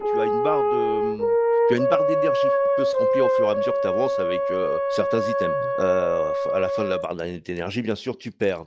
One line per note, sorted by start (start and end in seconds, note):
0.00 1.18 G#4
1.19 1.76 A#4
1.76 2.94 C#5
2.94 3.52 C5
3.52 7.05 C#5